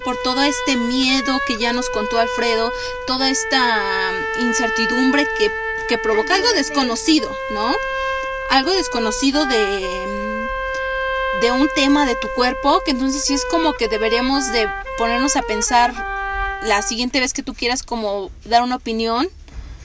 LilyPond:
\new Staff \with { instrumentName = "oboe" } { \time 4/4 \tempo 4 = 113 b'2 cis''4 b'4~ | b'2 a'2~ | a'1~ | a'4. c''2~ c''8~ |
c''8 b'4 g'4 c''4.~ | c''1~ | c''4 b'4 c''4 g'4 | c''4 ais'8 gis'8 g'2 | }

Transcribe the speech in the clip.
Por todo este miedo que ya nos contó Alfredo, toda esta mm, incertidumbre que, que provoca algo desconocido, ¿no? Algo desconocido de, mm, de un tema de tu cuerpo, que entonces sí es como que deberíamos de ponernos a pensar la siguiente vez que tú quieras como dar una opinión,